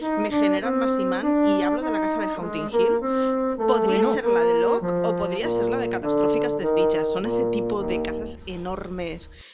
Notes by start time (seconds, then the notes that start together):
0.00 D#4
0.30 D4
0.61 C4
1.21 D4
1.80 D#4
2.40 G#3
2.71 A#3
3.00 C4
3.57 A3
4.23 A#3
4.80 F3
5.40 A#2
6.01 D3
6.61 D#3
7.20 A#2
7.76 D#2